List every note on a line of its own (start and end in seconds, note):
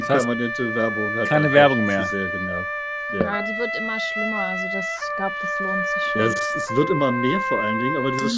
0.00 3.31 D5
3.31 4.98 E5
5.00 6.67 D5
6.67 8.34 C5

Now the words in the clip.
das heißt, permanente Werbung hat keine Werbung mehr. Sehr genervt. Ja. ja. die wird immer schlimmer. Also das, ich glaube, das lohnt sich schon. Ja, es, es, wird immer mehr vor allen Dingen, aber dieses mhm.